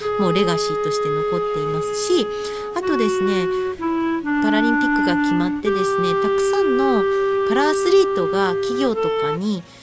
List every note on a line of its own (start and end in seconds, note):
0.00 2.80 G#4
2.80 3.74 F#4
3.79 4.22 E4
4.22 5.62 D4
5.62 8.91 G4
8.92 9.38 A4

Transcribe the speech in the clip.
もうレガシーとして残っていますしあとですねパラリンピックが決まってですねたくさんのパラアスリートが企業とかに